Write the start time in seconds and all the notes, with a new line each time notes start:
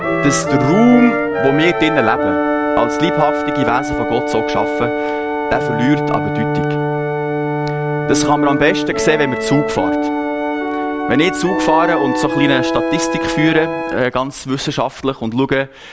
0.00 E3 G4 C#5 E5
0.42 D3 A4 D5 F5
0.88 D4 A#4
1.30 C#4 E5 G5
1.72 A4
2.15 D4 D5 F#5
3.83 D4 A4
5.51 D3
8.05 D4
8.91 A3 C#4 E5
9.75 D4 F#5
10.60 F#4
11.44 D#4 B4 A5
12.28 E4 G#5